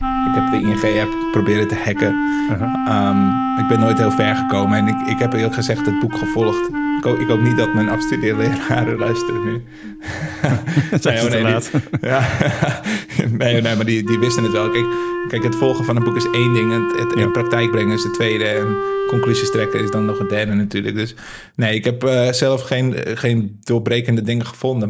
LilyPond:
\new Staff \with { instrumentName = "clarinet" } { \time 4/4 \tempo 4 = 94 c'4 e'2 d'4 | c'1~ | c'4 d'8 dis'8 f'8 d'8 dis'4~ | dis'4 cis'8 dis'8 f'4 dis'4~ |
dis'1~ | dis'2 f'2 | e'4 f'2.~ | f'4 g'2. | }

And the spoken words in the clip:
Ik heb de ING-app proberen te hacken. Uh ik ben nooit heel ver gekomen. En ik, ik heb eerlijk gezegd het boek gevolgd. Ik hoop, ik hoop niet dat mijn afstudeerleraren luisteren nu. Zijn nee, oh, nee, ja, nee, nee, maar die, die wisten het wel. Kijk, kijk, het volgen van een boek is één ding. Het, het in praktijk brengen is de tweede. En conclusies trekken is dan nog het derde natuurlijk. Dus nee, ik heb uh, zelf geen, geen doorbrekende dingen gevonden.